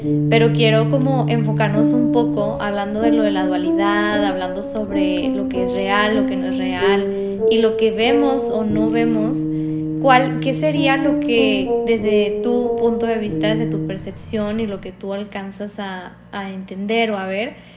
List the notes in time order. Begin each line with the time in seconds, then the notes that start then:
0.00 D3
1.74 D4
2.35 C#4
3.01 D4
3.63 E4
4.11 D4
4.25 C#4
4.91 D4
5.21 C4
5.53 B3
6.12 C4
6.79 G3
7.38 A3
8.05 A#3
8.69 D#3
10.75 D#4
11.03 D4
11.36 C4
11.66 A#3
12.01 G#3
12.62 A#3
13.27 D#3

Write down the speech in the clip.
Pero quiero como enfocarnos un poco hablando de lo de la dualidad, hablando sobre lo que es real, lo que no es real y lo que vemos o no vemos. ¿Cuál, ¿Qué sería lo que desde tu punto de vista, desde tu percepción y lo que tú alcanzas a, a entender o a ver,